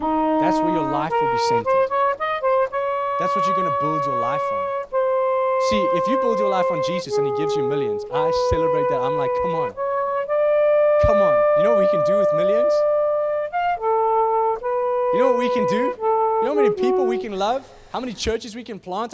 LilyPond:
\new Staff \with { instrumentName = "saxophone" } { \time 4/4 \tempo 4 = 111 dis'2 ais'4 c''8 cis''8 | dis''8 c''8 cis''2.~ | cis''4 c''2.~ | c''4 gis'2 b'4~ |
b'2 cis''4 d''4~ | d''1~ | d''4 f''8 a'4. b'4~ | b'4. a'4 gis'8 fis'4 | }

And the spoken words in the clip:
that's where your life will be centered. That's what you're going to build your life on. See, if you build your life on Jesus and He gives you millions, I celebrate that. I'm like, come on. Come on. You know what we can do with millions? You know what we can do? You know how many people we can love? How many churches we can plant?